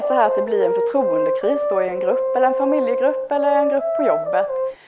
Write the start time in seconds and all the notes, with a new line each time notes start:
0.00 D5
0.23 C5
0.46 A#4
0.93 C5
1.40 D5
1.88 C5
3.32 D5
3.78 E5
4.25 D5
4.48 C5